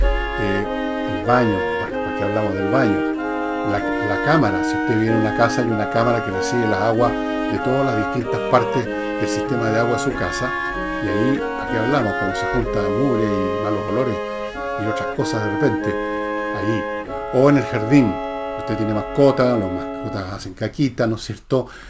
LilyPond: <<
  \new Staff \with { instrumentName = "clarinet" } { \time 4/4 \tempo 4 = 95 cis''4 dis''4 cis''4 c''4 | ais'4 f''2 fis''4 | gis''4 f''4 fis''4 dis''4 | f''4 dis''8 cis''8 c''4 f''4 |
gis''2 fis''4 f''4 | dis''2. f''4 | g''4 gis''2 e''4~ | e''1 | }
  \new Staff \with { instrumentName = "saxophone" } { \time 4/4 gis'2 ais'4 gis'4 | g'4 gis'4 ais'2 | gis'2 ais'4 gis'4~ | gis'4 ais'4 gis'2 |
cis''4. c''8 ais'4 gis'8 ais'8 | c''2. cis''8 c''8 | ais'4 c''2 gis'4~ | gis'1 | }
  \new Staff \with { instrumentName = "cello" } { \time 4/4 f'4 dis'4 f'4 dis'4~ | dis'4 c'4 f'4 dis'4~ | dis'4 cis'2 dis'4 | cis'4 ais4 dis'4 cis'4 |
f'4 dis'4 cis'8 dis'8 f'8 fis'8 | gis'1 | dis'2. cis'4~ | cis'1 | }
  \new Staff \with { instrumentName = "tuba" } { \time 4/4 cis'4 c'4 ais4 c'8 cis'8 | dis'2 d'4 dis'4 | c'4 cis'4 ais4 c'4 | cis'4 g4 gis4 cis4 |
cis'4 fis8 gis8 ais8 c'8 cis'4 | gis2. cis'4 | dis'4 gis2 cis'4~ | cis'1 | }
>>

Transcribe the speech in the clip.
Eh, el baño, bueno, ¿para qué hablamos del baño? La, cámara, si usted viene a una casa, hay una cámara que recibe las aguas de todas las distintas partes del sistema de agua de su casa. Y ahí, ¿para qué hablamos? Como se junta mugre y malos olores y otras cosas de repente. Ahí. O en el jardín. Usted tiene mascotas, los mascotas hacen caquita, ¿no es cierto?